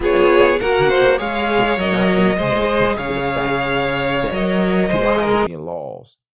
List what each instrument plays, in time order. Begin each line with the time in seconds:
0.00 cello B3, viola F4, violin G#4 C#5
0.60 cello A#3, viola F#4, violin A#4 F#5
0.88 violin C5
1.17 cello G#3, viola G#4, violin C#5 F5
1.77 cello F#3, viola A#4, violin D#5
2.37 cello G#3, viola G#4, violin C5
2.96 cello C#3, violin C#5 F5
4.30 cello F#3, viola A#4, violin D#5
4.88 cello G#3, viola G#4, violin C5
5.20 violin A#4